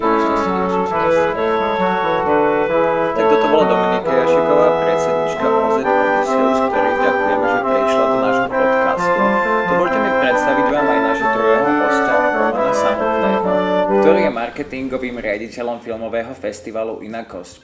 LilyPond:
<<
  \new Staff \with { instrumentName = "clarinet" } { \time 4/4 \tempo 4 = 134 a'2 b'4 cis''4~ | cis''4 b'2 cis''4 | dis''4 e''2.~ | e''4 g''4 e''4 g''4~ |
g''8 f''8 e''4. f''8 g''4 | a''2 g''2 | a''2 fis''2 | e''8 d''8 c''4 d''4 b'4 | }
  \new Staff \with { instrumentName = "saxophone" } { \time 4/4 e'4 fis'8 a'4 gis'8 a'4~ | a'2 gis'4 a'4~ | a'4 gis'2. | a'4 g'2.~ |
g'2. c''4~ | c''2. b'4 | a'4 cis''4 d''4. cis''8 | b'4 a'2 g'4 | }
  \new Staff \with { instrumentName = "trombone" } { \time 4/4 cis'2 e'2 | fis'2 e'2 | fis'4 b2. | c'4 d'4 c'4 d'8 c'8 |
d'4 c'2 e'4 | f'2 e'4 d'4 | e'4 a'2 d'4 | e'2 d'2 | }
  \new Staff \with { instrumentName = "bassoon" } { \time 4/4 a8 gis8 fis4 e4 a8 gis8 | fis8 e8 d4 e4 a4 | fis4 e2. | a4 b4 c'4 b4~ |
b4 c'4 c4 c'4 | f8 g8 a8 f8 c'4 b4 | cis'4 a4 d'8 cis'8 b8 a8 | gis4 a8 g8 fis4 g4 | }
>>